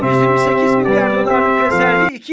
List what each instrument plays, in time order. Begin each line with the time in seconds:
0.00 tuba C3, trombone C4, horn G4, trumpet E5
0.45 tuba C4
0.84 trombone G3, tuba B3, trumpet D5
1.28 tuba C4, trombone C4, trumpet E5
1.67 tuba F3, horn A4, trumpet F5